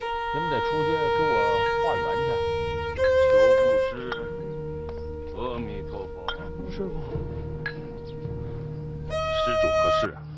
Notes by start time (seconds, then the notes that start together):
0.00 A#4
2.97 C5
3.93 A#4
9.10 D#5